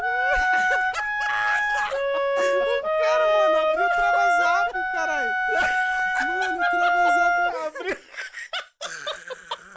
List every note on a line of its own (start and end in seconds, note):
0.00 0.94 F#5
0.95 1.89 G#5
1.90 2.83 C#5
2.83 3.75 D#5
3.75 4.69 F5
4.72 6.57 F#5
6.57 7.51 F5